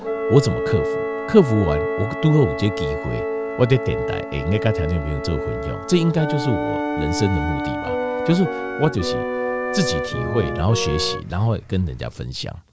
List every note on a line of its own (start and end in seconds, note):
0.00 6.17 A3
0.00 6.16 C#4
0.00 7.84 A4
0.00 6.17 E5
6.16 8.41 D4
6.16 7.85 D4
6.16 8.97 F#5
7.84 8.39 B3
7.84 8.40 B4
8.39 8.95 A#3
8.39 8.98 C#4
8.39 10.10 F#4
8.97 10.09 B3
8.97 10.10 B3
8.97 10.65 D5
10.09 10.66 B2
10.09 10.64 G#3
10.09 10.67 F4
10.64 11.23 F#3
10.64 11.20 A#3
10.64 11.24 F#4
10.64 11.24 C#5